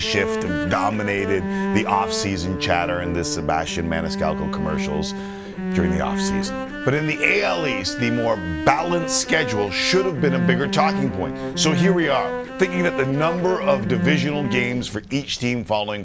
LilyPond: \new Staff \with { instrumentName = "cello" } { \time 4/4 \tempo 4 = 130 a4 d'8 cis'8 b8 a8 g4 | a4 d2. | g1 | fis4 g4 c'8 d'8 dis'8 d'8 |
c'4 d'4 dis'4 c'4 | b4 c'4 f4 g4 | c4 f4 b4 c'4~ | c'8 b8 a8 g8 f4 g4 | }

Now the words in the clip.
shift have dominated the offseason chatter and the Sebastian Maniscalco commercials during the offseason. But in the AL East, the more balanced schedule should have been a bigger talking point. So here we are, thinking that the number of divisional games for each team falling